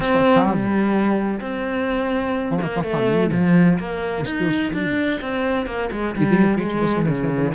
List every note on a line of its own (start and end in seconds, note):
0.00 0.45 C4
0.45 1.40 G3
1.40 2.58 C4
2.61 2.83 A#3
2.83 3.30 A3
3.31 3.78 F3
3.79 4.25 A#3
4.25 4.72 D#4
4.73 5.20 D4
5.21 5.66 C4
5.66 5.90 A#3
5.91 6.15 G#3
6.15 6.58 G3
6.58 7.05 G#3
7.05 7.53 C#3